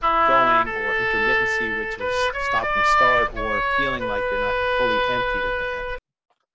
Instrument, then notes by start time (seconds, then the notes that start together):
oboe
0.02 E4
0.65 A4
1.99 B4
2.33 C#5
2.62 D5
3.35 C#5
3.99 B4